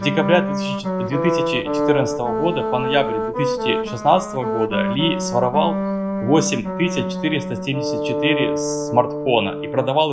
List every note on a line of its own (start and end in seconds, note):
0.00 0.82 G3
0.83 1.10 F#3
1.10 1.63 E3
1.63 2.18 D3
2.24 3.32 A3
3.32 3.56 B3
3.56 3.84 A3
3.84 4.39 G#3
4.40 4.68 A3
4.69 4.96 G3
4.96 5.51 F#3
5.51 6.61 G3
6.63 7.70 F#3
7.70 9.89 D3